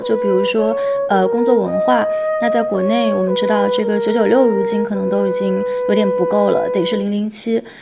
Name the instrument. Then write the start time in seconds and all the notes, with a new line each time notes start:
horn
0.00 B4
0.56 C#5
1.11 A#4
1.65 D#5
2.74 C#5
3.27 B4
3.82 A#4
4.91 B4